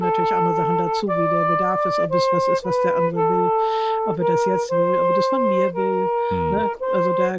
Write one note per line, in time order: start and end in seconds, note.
0.00 1.04 A4
1.06 2.09 D5
2.09 2.61 C5
2.62 3.13 B4
3.13 4.17 A4
4.17 4.68 A#4
4.68 5.72 C5
5.72 6.76 A#4
6.79 7.31 C5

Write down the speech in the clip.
natürlich andere Sachen dazu, wie der Bedarf ist, ob es was ist, was der andere will, ob er das jetzt will, ob er das von mir will. Hm. Ne? Also da,